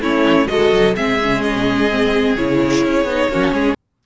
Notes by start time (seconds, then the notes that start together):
0.00 A3 C#4 E4 C#5
0.47 G#3 F#4 A4 D#5
0.71 F#3
0.95 G#3 C4 G#4 E5
1.22 C#4
1.41 D#5
1.90 C4
2.36 C#3 E4 C#5
2.83 C#4
3.04 B3 D#4
3.28 A#3 C#4 F#4
3.52 G#3 G#4